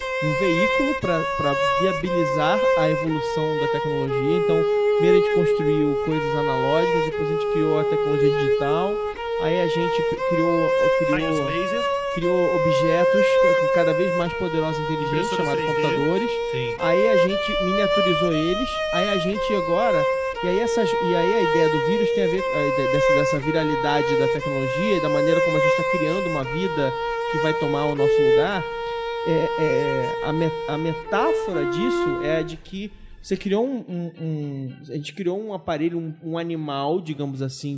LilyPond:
\new Staff \with { instrumentName = "violin" } { \time 4/4 \tempo 4 = 59 c''4 cis''4 c''4 ais'4 | gis'2 ais'4 gis'4~ | gis'4 ais'4 c''4 cis''4 | c''2 ais'2~ |
ais'8 c''8 d''4 dis''4 c''4 | ais'2 c''4 ais'4 | c''2 ais'4. a'8 | ais'2~ ais'8 a'8 f'4 | }